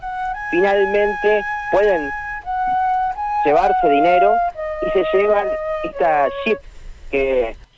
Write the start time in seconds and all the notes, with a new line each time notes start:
0.00 F#5
0.33 G#5
2.43 F#5
3.15 G#5
3.49 F#5
3.81 F5
4.54 D#5
5.92 C#5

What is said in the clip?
Finalmente pueden llevarse dinero y se llevan esta ship que